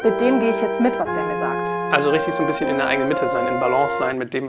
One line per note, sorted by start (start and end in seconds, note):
0.00 1.05 G3
0.00 1.05 E4
0.00 1.02 A#4
0.00 1.03 G5
1.02 2.09 F3
1.02 2.61 F4
1.02 2.06 G#4
1.02 2.08 G#5
2.08 2.60 A#3
2.08 2.60 C#5
2.08 3.12 G5
2.60 3.08 C4
2.60 3.11 E4
2.60 3.62 C5
3.08 4.12 C#4
3.08 4.14 F4
3.08 4.14 F5
3.62 4.14 A#4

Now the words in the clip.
Mit dem gehe ich jetzt mit, was der mir sagt. Also richtig so ein bisschen in der eigenen Mitte sein, in Balance sein mit dem,